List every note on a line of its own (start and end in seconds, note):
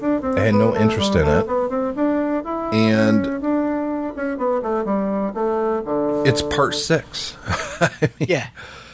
0.00 0.21 D4
0.21 0.45 C4
0.50 0.73 B3
0.73 0.97 A3
0.97 1.20 G3
1.20 1.45 A3
1.46 1.69 B3
1.69 1.93 C4
1.95 2.44 D4
2.44 2.92 E4
2.92 3.40 C#4
3.40 4.14 D4
4.16 4.37 C#4
4.37 4.62 B3
4.62 4.84 A3
4.84 5.33 G3
5.34 5.82 A3
5.84 6.82 D3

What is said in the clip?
I had no interest in it. And it's part six. yeah,